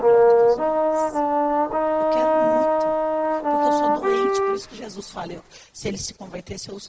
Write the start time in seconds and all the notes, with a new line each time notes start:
0.00 A#3
0.57 D#4
1.12 D4
1.72 D#4
3.42 D4
4.02 G4